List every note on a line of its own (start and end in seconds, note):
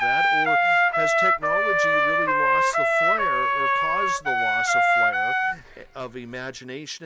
0.00 0.45 G5
0.45 0.91 F5
0.92 1.37 E5
1.42 2.27 D5
2.27 2.72 C5
2.73 3.18 E5
3.18 4.20 C#5
4.24 4.67 F#5
4.67 5.12 F5
5.12 5.57 F#5